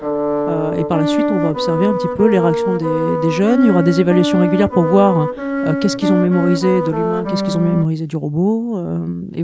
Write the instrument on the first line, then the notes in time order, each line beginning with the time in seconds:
bassoon
0.00 D3
0.90 D4
1.53 B3
2.17 A#3
2.81 B3
3.42 C#4
4.08 D4
4.69 B3
5.36 C#4
5.99 D4
6.28 C#4
6.60 B3
6.90 A3
7.23 G3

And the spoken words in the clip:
Euh, et par la suite, on va observer un petit peu les réactions des, jeunes. Il y aura des évaluations régulières pour voir euh, qu'est-ce qu'ils ont mémorisé de l'humain, qu'est-ce qu'ils ont mémorisé du robot, euh, et